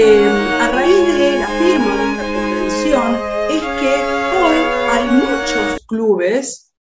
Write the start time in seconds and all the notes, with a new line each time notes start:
0.00 A#3 C#4 C#5 F#5
0.34 D#4
0.72 G#3 F4 G#5
1.47 D#4 C5
1.79 C#4 A#4
2.19 D#4 C5
2.91 G#4 D#5
3.60 C#4 C#5 F5
4.34 B3
5.04 A#3 C#4 F#5
5.41 D#4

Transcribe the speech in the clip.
a raíz de la firma de esta convención es que hoy hay muchos clubes,